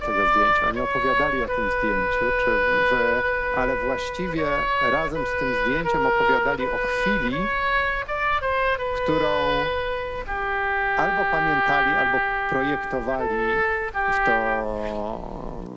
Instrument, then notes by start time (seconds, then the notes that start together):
oboe
0.00 D5
0.75 C#5
1.48 B4
4.36 C#5
5.14 B4
5.84 A#4
6.58 B4
7.31 C#5
8.07 D5
8.41 C5
8.78 B4
10.27 G4
13.18 A4
13.94 G4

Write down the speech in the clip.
tego zdjęcia. Oni opowiadali o tym zdjęciu, czy w, ale właściwie razem z tym zdjęciem opowiadali o chwili, którą albo pamiętali, albo projektowali w, to,